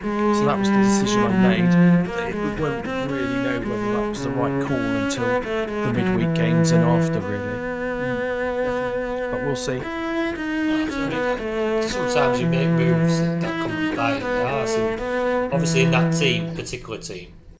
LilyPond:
\new Staff \with { instrumentName = "cello" } { \time 4/4 \tempo 4 = 116 gis4 g4 gis8 fis8 f4 | ais8 gis8 ais8 c'8 cis'4 gis4 | cis4 cis'4 b8 a8 gis8 fis8 | e2 b2~ |
b2. e'4 | dis'4 cis'8 b8 a4 b4 | e2 e'8 dis'8 cis'8 b8 | a4 b4 e2 | }